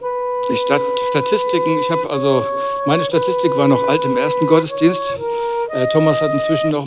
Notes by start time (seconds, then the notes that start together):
0.00 B4
2.08 C#5
3.10 B4
4.66 C#5
5.16 A#4
5.68 D#5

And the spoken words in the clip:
ich Statistiken, ich habe also, meine Statistik war noch alt im ersten Gottesdienst. Äh, Thomas hat inzwischen noch